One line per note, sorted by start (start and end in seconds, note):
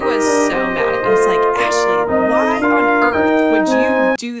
0.00 0.26 D#4
0.00 1.03 G4
0.00 0.52 A#4
0.00 1.55 D#5
0.26 0.52 D4
0.52 0.77 C4
0.52 1.56 C5
0.77 1.03 A#3
1.03 1.56 A3
1.03 2.07 F4
1.55 2.08 A#3
1.55 2.34 A#4
1.55 2.08 D5
2.07 2.57 C4
2.07 2.60 D#4
2.07 2.61 D#5
2.38 2.60 A4
2.57 3.10 D4
2.57 3.13 F4
2.57 3.65 A#4
2.57 3.12 F5
3.12 4.16 D#4
3.12 3.66 D#4
3.12 3.64 G5
3.66 4.16 C4
3.66 4.16 C5
3.66 4.16 G#5